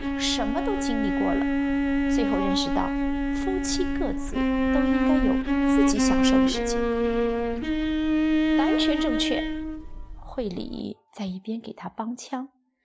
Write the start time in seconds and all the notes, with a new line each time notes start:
0.00 C#4
4.32 C4
5.46 C#4
5.96 C4
6.53 A#3
7.62 D#4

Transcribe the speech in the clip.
什么都经历过了，最后认识到夫妻各自都应该有自己享受的时间。完全正确，惠理在一边给他帮腔。